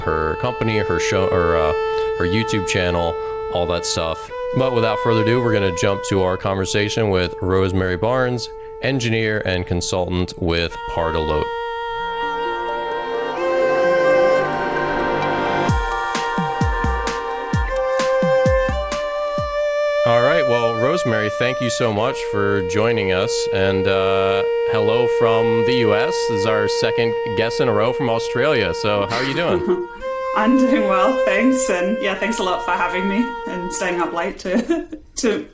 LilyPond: \new Staff \with { instrumentName = "violin" } { \time 4/4 \tempo 4 = 56 a'1 | b'2 a'2~ | a'2 ais'2~ | ais'8 c''4 ais'2~ ais'8~ |
ais'8 c''4 d''2~ d''8~ | d''8 ais'2.~ ais'8~ | ais'1 | c''2 ais'2 | }